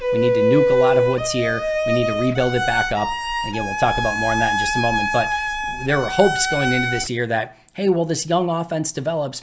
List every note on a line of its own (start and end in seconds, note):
0.00 1.17 B4
1.17 2.35 D#5
2.35 2.94 F#5
2.95 3.53 A#5
3.53 5.88 G#5
5.88 7.05 F#5